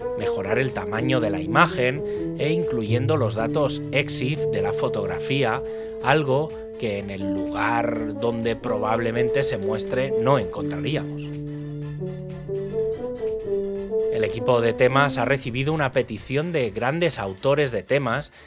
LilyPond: \new Staff \with { instrumentName = "tuba" } { \time 4/4 \tempo 4 = 125 b8 ais8 gis4 dis4 e8 fis8 | gis8 e8 a4 a,4 d4~ | d4 a2.~ | a2. d'4~ |
d'4 cis'4 b4 a4 | g4 a4 d2~ | d4 fis4 g8 a8 b8 a8 | g4 a4 b4 c'4 | }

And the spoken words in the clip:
mejorar el tamaño de la imagen e incluyendo los datos EXIF de la fotografía, algo que en el lugar donde probablemente se muestre no encontraríamos. El equipo de temas ha recibido una petición de grandes autores de temas